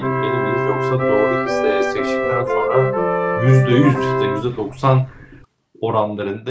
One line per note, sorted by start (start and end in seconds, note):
0.00 0.98 C3
0.00 0.97 E4
0.00 0.96 G4
0.00 0.98 C5
0.96 1.47 C4
0.96 2.45 G4
0.96 1.45 C5
0.96 1.46 E5
1.45 1.96 B3
1.45 1.94 D5
1.45 1.95 G5
1.95 2.21 C4
1.95 3.67 C5
1.95 2.45 E5
2.23 2.46 B3
2.46 2.71 A3
2.46 2.70 F4
2.46 2.69 F5
2.69 2.95 G3
2.69 2.92 G4
2.69 2.94 E5
2.92 3.44 F3
2.92 3.41 A4
2.92 3.93 D5
3.44 3.92 G3
3.44 3.81 G4
3.67 3.91 B4
3.82 3.94 F4
3.92 4.41 C3
3.92 4.44 E4
3.92 4.42 G4
3.92 4.43 C5